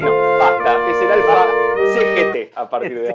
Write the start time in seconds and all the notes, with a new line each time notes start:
0.00 A3 F4 C5 F5
0.57 A#3 A#4 D5
1.18 A3
1.75 G3 G4 D#5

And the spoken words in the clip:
No, basta. Es el Alfa Basta. CGT a partir de Sí.